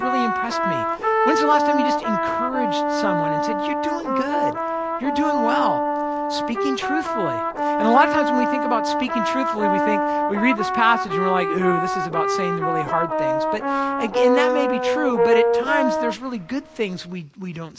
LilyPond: \new Staff \with { instrumentName = "trombone" } { \time 4/4 \tempo 4 = 119 fis'4 e'4 a'4 d'4 | e'4 d'2. | c'8 d'8 e'4 d'2~ | d'4 g'8 fis'8 e'4 d'4~ |
d'2 e'4 d'4~ | d'8 e'8 fis'4 g'4 fis'4 | g'4 fis'8 e'8 dis'4 cis'4 | b2 ais4 dis'4 | }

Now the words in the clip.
really impressed me. When's the last time you just encouraged someone and said, You're doing good, you're doing well? speaking truthfully. And a lot of times when we think about speaking truthfully, we think, we read this passage and we're like, ooh, this is about saying the really hard things. But again, that may be true, but at times there's really good things we, we don't